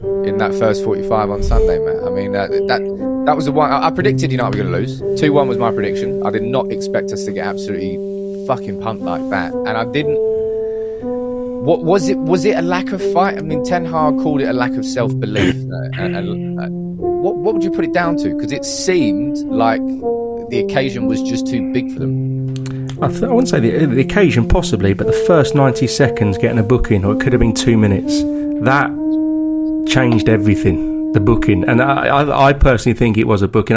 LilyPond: \new Staff \with { instrumentName = "tuba" } { \time 4/4 \tempo 4 = 60 g4. a8 b8 g8 c'4 | c4 g2.~ | g4 c'8 b8 a4 b4 | c'4 g8 b8 c'4 c4 |
f4 f'8 e'8 d'8 cis'8 d'8 c'8 | ais8 g8 c'4 c4 f4~ | f4 a4 ais4 c'4 | d'4 dis'2. | }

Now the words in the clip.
in that first forty-five on Sunday, Matt. I mean uh, that that was the one I, I predicted United were going to lose. Two one was my prediction. I did not expect us to get absolutely fucking pumped like that, and I didn't. What was it? Was it a lack of fight? I mean, Ten Hag called it a lack of self belief. uh, and, uh, what what would you put it down to? Because it seemed like the occasion was just too big for them. I, th- I wouldn't say the, uh, the occasion possibly, but the first 90 seconds getting a booking, or it could have been two minutes, that changed everything. the booking, and I, I, I personally think it was a booking.